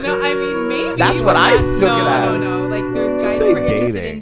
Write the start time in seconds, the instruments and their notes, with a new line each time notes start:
0.00 tuba F#3, clarinet F#4 A#4, flute C#5
0.48 clarinet E4
0.97 tuba B2, clarinet D4 F#4, flute B4
2.92 tuba B3, flute D5